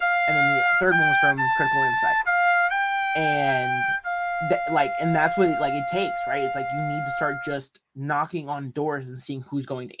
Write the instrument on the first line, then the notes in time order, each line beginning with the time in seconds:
trumpet
0.00 F5
0.90 G5
1.37 A5
2.25 F5
2.70 G5
4.03 F5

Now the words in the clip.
And then the third one was from Critical Insight. And that like and that's what it, like it takes, right? It's like you need to start just knocking on doors and seeing who's going to